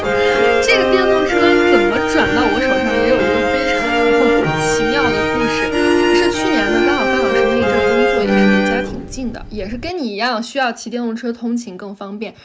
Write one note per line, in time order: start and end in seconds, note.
0.00 0.35 G#3
0.00 0.63 G#4
0.00 1.29 C5
0.00 0.67 F5
0.37 0.67 A#3
0.67 1.30 C4
0.67 1.29 G4
0.67 1.28 D#5
1.28 1.88 D4
1.28 1.92 F4
1.28 2.55 A#4
1.28 1.91 F5
1.88 2.20 D#4
1.94 3.83 D#4
1.94 3.18 G5
2.27 2.56 D4
2.55 2.87 C4
2.55 3.81 C5
2.87 3.19 A#3
3.18 3.79 G#3
3.18 4.43 F5
3.79 4.43 A#3
3.79 4.46 D4
3.79 6.98 A#4
4.43 5.08 D#3
4.43 5.73 D#4
4.43 5.38 G5
5.09 5.70 D#4
5.38 5.70 G#5
5.70 6.33 D4
5.70 6.33 F4
5.70 6.33 A#5
6.33 6.65 D#4
6.33 6.66 D#4
6.33 7.59 G5
6.66 6.96 D4
6.66 6.97 F4
6.96 7.27 C4
6.96 7.61 G4
6.96 8.22 C5
7.27 7.59 A#3
7.61 8.22 G#3
7.61 8.24 G#4
7.61 8.25 F5
8.22 8.86 G3
8.22 8.88 D4
8.22 8.85 B4
8.22 8.90 G5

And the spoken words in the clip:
这个电动车怎么转到我手上，也有一个非常 奇妙的故事。是去年呢，刚好范老师那一阵儿工作也是离家挺近的，也是跟你一样需要骑电动车通勤更方便。